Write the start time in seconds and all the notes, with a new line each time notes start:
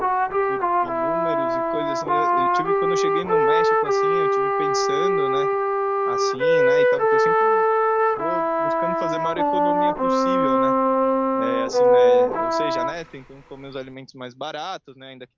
0.00 F#4
0.31 G4
0.60 F4
0.87 E4
2.07 F4
2.64 G4
3.28 A4
3.85 G4
6.38 B4
6.98 A4
8.18 E4
9.36 D4
9.97 C4
11.71 B3
12.34 E4